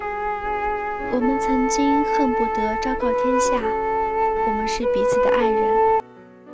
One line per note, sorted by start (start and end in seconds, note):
0.00 1.18 G#4
1.19 2.99 A4
2.99 3.59 B4
3.60 4.80 A4
4.81 5.40 B4
5.40 6.00 A4